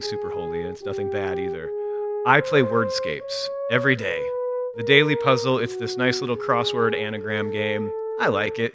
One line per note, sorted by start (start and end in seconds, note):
0.00 0.79 G#4
0.80 1.59 G4
1.59 2.36 G#4
2.36 3.15 C5
3.17 3.96 C#5
3.97 4.73 B4
4.73 5.52 A#4
5.53 6.30 F#4
6.30 7.09 G#4
7.12 8.67 A4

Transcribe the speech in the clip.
super holy, and it's nothing bad either. I play wordscapes every day. The daily puzzle, it's this nice little crossword anagram game. I like it.